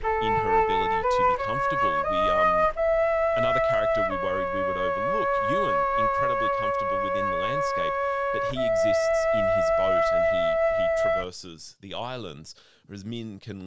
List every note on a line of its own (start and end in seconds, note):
0.02 1.02 A4
1.02 1.36 B4
1.37 2.03 C#5
2.03 2.71 D#5
2.75 4.09 E5
4.09 8.52 C#5
8.55 11.24 E5